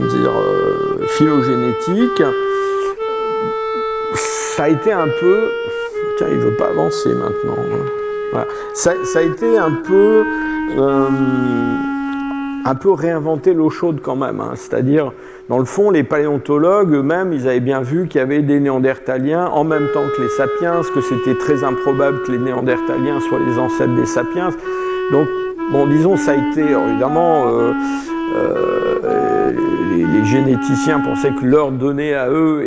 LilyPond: \new Staff \with { instrumentName = "clarinet" } { \time 4/4 \tempo 4 = 61 g'4 a'4 g'4 a'4~ | a'4 ais'4 gis'2~ | gis'4 fis'8 e'8 dis'4 cis'4~ | cis'4 fis'2.~ |
fis'1 | gis'4 fis'2 e'4~ | e'4 fis'4 e'8 d'8 cis'8 b8 | cis'8 e'8 fis'8 b8 e'8 d'8 cis'4 | }